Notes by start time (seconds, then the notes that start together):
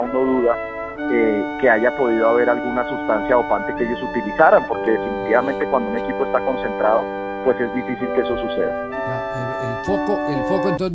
0.00 C#4 E4 A4 E5
0.94 D4 F#5
3.76 F#3 A5
4.69 G3 B4 G5
7.99 B3 G4 D5
8.89 C#4 E5 A5
9.85 D4 F#4 D5
10.33 C5